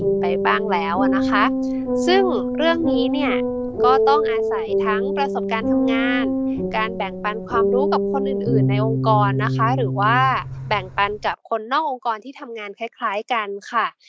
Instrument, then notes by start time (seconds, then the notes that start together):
tuba
0.00 G3
0.96 C4
1.85 B3
2.83 C4
3.26 B3
3.76 A3
4.67 G3
5.62 C4
6.56 F#3
7.52 G3
8.46 C3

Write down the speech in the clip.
ไปบ้างแล้วนะคะซึ่งเรื่องนี้เนี่ยก็ต้องอาศัยทั้งประสบการณ์ทำงานการแบ่งปันความรู้กับคนอื่น ๆ ในองค์กรนะคะ หรือว่าแบ่งปันกับคนนอกองค์กรที่ทำงานคล้าย ๆ กันค่ะ